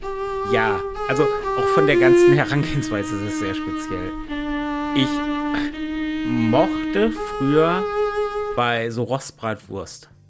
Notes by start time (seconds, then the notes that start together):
0.02 G4
0.95 G#4
1.43 G4
1.91 F4
2.37 D#4
4.28 D4
5.73 D#4
7.15 G#4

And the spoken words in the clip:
Ja, also auch von der ganzen Herangehensweise ist es sehr speziell. Ich mochte früher bei so Rostbratwurst.